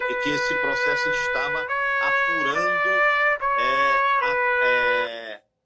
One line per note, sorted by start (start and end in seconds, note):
0.00 1.68 B4
1.68 2.52 C#5
2.54 3.38 D5
3.40 4.21 C#5
4.21 5.06 B4